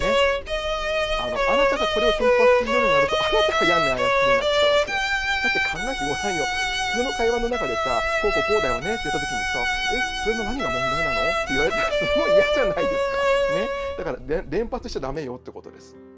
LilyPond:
\new Staff \with { instrumentName = "violin" } { \time 4/4 \tempo 4 = 136 cis''4 dis''2 cis''4 | dis''4 b'4 cis''4 dis''4 | e''4 cis''4 d''4 g''4~ | g''4 fis''2.~ |
fis''4 e''2. | fis''1 | e''2 fis''8 e''8 d''4~ | d''4 cis''2. | }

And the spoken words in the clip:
ね。あの、あなたがこれを頻発するようになるとあなたが嫌なやつになっちゃうわけ。だって考えてごらんよ。普通の会話の中でさ、こうこうこうだよねって言った時にさ、え、それの何が問題なの？って言われたらすごい嫌じゃないですか。ね。だから連発しちゃダメよってことです。